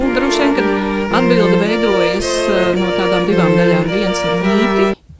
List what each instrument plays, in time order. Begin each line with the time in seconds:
0.00 cello A#3, viola D4, violin F4 A#4
0.27 cello A3
0.54 cello G3, violin G4
0.85 violin A#4
1.09 cello F3, viola F4, violin C5
1.36 violin A4
1.64 cello A#3, violin A#4 D5
2.18 cello A3, violin C5 D#5
2.75 cello A#3, violin A#4 D5
3.26 cello F3, violin A4 C5
3.84 cello A#3, violin A#4 D5
4.40 cello G3, viola G4, violin E5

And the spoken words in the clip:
Nu, droši vien, kad atbilde veidojas no tādām divām daļām. Viens ir mīti,